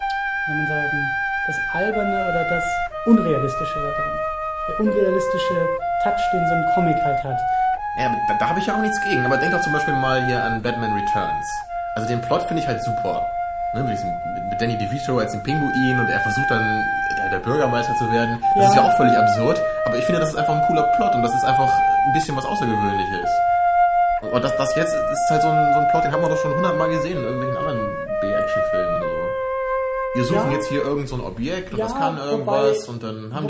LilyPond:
\new Staff \with { instrumentName = "flute" } { \time 4/4 \tempo 4 = 62 g''2 f''4 dis''4~ | dis''4 c''4 f''4. fis''8 | gis''4 g''2 gis''4 | f''1 |
g''2 gis''4 g''8 f''8 | dis''4 f''4 g''4 gis''4 | f''4 dis''4 f''4 c''4 | cis''4 dis''4 c''2 | }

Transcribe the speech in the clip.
wie soll man sagen, das Alberne oder das Unrealistische daran. Der unrealistische Touch, den so ein Comic halt hat. Naja, aber da, da habe ich ja auch nichts gegen. Aber denk doch zum Beispiel mal hier an Batman Returns. Also den Plot finde ich halt super. Ne, mit Danny DeVito als den Pinguin und er versucht dann der, der Bürgermeister zu werden. Das Ja. ist ja auch völlig absurd. Aber ich finde, das ist einfach ein cooler Plot und das ist einfach ein bisschen was Außergewöhnliches. Und, und das, das jetzt ist halt so ein, so ein Plot, den haben wir doch schon hundertmal gesehen in irgendwelchen anderen B-Action-Filmen. So. Wir suchen Ja. jetzt hier irgend so ein Objekt und Ja, das kann wobei- irgendwas und dann haben